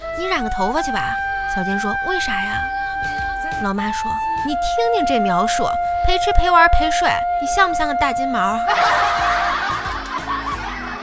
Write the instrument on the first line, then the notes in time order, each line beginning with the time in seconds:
flute
0.00 E5
0.35 F#5
0.74 G5
3.76 A5
4.48 F5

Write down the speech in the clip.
：“你染个头发去吧。”小金说：“为啥呀？”老妈说：“你听听这描述，陪吃陪玩陪睡，你像不像个大金毛？”